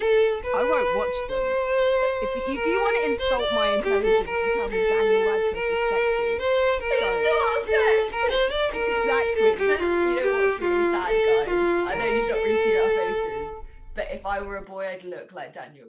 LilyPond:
\new Staff \with { instrumentName = "violin" } { \time 4/4 \tempo 4 = 141 a'4 b'2 c''4~ | c''2 ais'4. c''8 | d''4 g'8 a'8 ais'4 a'4~ | a'4 ais'2 c''4 |
ais'2 a'4 ais'8 c''8 | d''8 ais'4. a'8 g'8 f'4 | g'4 f'4 a'4 f'4 | ais'4 a'2. | }